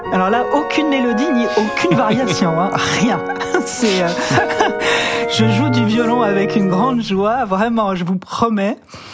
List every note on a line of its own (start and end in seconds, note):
0.00 0.28 F#3
0.00 1.64 F#4
0.00 0.27 A#4
0.00 1.06 A#5
0.28 0.54 G#3
0.28 0.54 B4
0.54 1.08 A#3
0.54 1.08 C#5
1.06 1.62 B3
1.06 1.63 D#5
1.06 1.87 G#5
1.63 2.17 C#4
1.63 2.14 F4
1.63 2.15 C#5
1.90 4.18 F#5
2.14 3.76 F#3
2.14 3.74 C#4
2.14 3.75 A#4
3.76 4.30 B3
3.76 5.39 D#4
3.76 4.31 B4
4.18 4.31 G#5
4.30 4.54 A#3
4.30 5.65 A#4
4.30 4.84 F#5
4.54 4.81 G#3
4.82 5.35 A#3
4.82 5.91 F5
5.35 5.89 A#2
5.35 5.91 D4
5.65 5.92 G#4
5.89 6.96 D#3
5.89 6.98 A#3
5.89 6.99 F#4
5.89 6.98 D#5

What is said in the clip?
Alors là, aucune mélodie ni aucune variation, hein, rien. C'est, euh, je joue du violon avec une grande joie, vraiment, je vous promets.